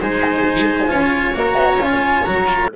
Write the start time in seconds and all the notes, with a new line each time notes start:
0.00 G#3 D#4 C5 G#5
0.88 C#4 F4 C#5
1.33 A#3 F#4 A#5
1.54 B3
1.77 C#4 F4 G#5
2.24 F#3 F#4 A#5
2.47 F4